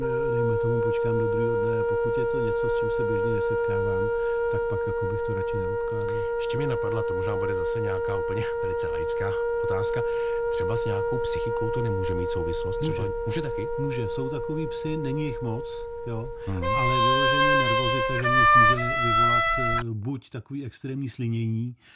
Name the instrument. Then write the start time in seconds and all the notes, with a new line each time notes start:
oboe
0.00 A#4
16.61 C5
18.23 D5
18.76 E5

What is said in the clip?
e, dejme tomu počkám do druhého dne. Pokud je to něco, s čím se běžně nesetkávám, tak pak jako bych to radši neodkládal. Ještě mi napadla, to možná bude zase nějaká úplně velice laická otázka. Třeba s nějakou psychikou to nemůže mít souvislost? Třeba, může. může taky? Může. Jsou takový psy, není jich moc, jo, hmm. ale vyloženě nervozita, že u nich může vyvolat eh, buď takový extrémní slinění,